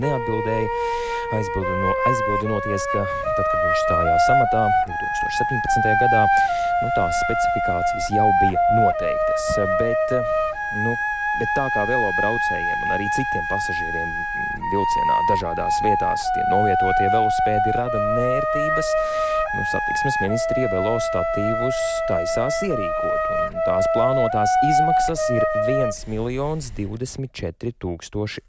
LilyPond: \new Staff \with { instrumentName = "flute" } { \time 4/4 \tempo 4 = 74 ais'2 c''4 cis''4 | dis''4 f''8 fis''8 gis''4 g''4 | f''2 g''8 f''8 dis''4~ | dis''4 gis''2.~ |
gis''2 ais''4 gis''4 | fis''2 dis''2 | gis''4 e''2. | dis''4 e''4 fis''4 dis''4 | }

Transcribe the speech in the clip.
neatbildēja, aizbildino, aizbildinoties, ka tad, kad viņš stājās amatā 2017. gadā, nu, tās specifikācijas jau bija noteiktas. Bet, nu, Bet tā kā velobraucējiem un arī citiem pasažieriem vilcienā dažādās vietās tie novietotie velospēdi rada nērtības, nu, satiksmes ministrija velostatīvus taisās ierīkot, un tās plānotās izmaksas ir 1 miljons 24 tūkstoši